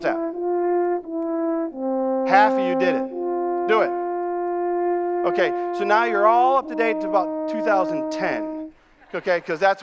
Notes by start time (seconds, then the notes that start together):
0.00 E4
0.33 F4
1.03 E4
1.71 C4
3.10 F4
6.62 D#4